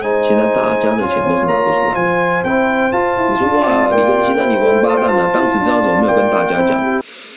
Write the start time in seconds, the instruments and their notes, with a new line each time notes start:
0.00 tuba G#3, trombone D#4, horn C5, trumpet G#5
0.99 tuba C#4, trombone F4, horn C#5
1.23 tuba C4
1.46 tuba A#3, trumpet A#5
1.92 tuba F3, horn C5, trumpet G#5
2.43 tuba C4, trombone E4, trumpet G5
2.92 trombone F4, tuba F4, trumpet A5
3.17 tuba E4
3.41 tuba D4, horn D5
3.63 tuba C4
3.90 tuba A#3, trumpet G5
4.35 trombone E4, horn C5
4.59 tuba A3
4.85 trombone F4, trumpet A5
4.97 trumpet G5
5.07 tuba F4, trumpet A5
5.33 tuba E4
5.58 tuba D4, horn D5
5.81 tuba C4
6.06 tuba A#3, trumpet G5
6.54 tuba C4, trombone E4, horn C5
6.81 horn G4